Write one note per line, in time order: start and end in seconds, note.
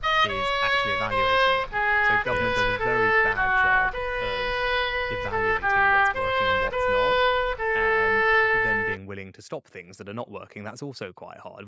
0.03 0.28 D#5
0.28 1.09 C#5
1.09 1.65 C5
1.72 2.25 G#4
2.25 2.79 B4
2.79 3.35 A4
3.35 3.91 F#4
3.93 5.31 B4
5.31 5.59 A4
5.62 6.14 G4
6.14 6.70 C5
6.71 7.55 B4
7.58 8.97 A4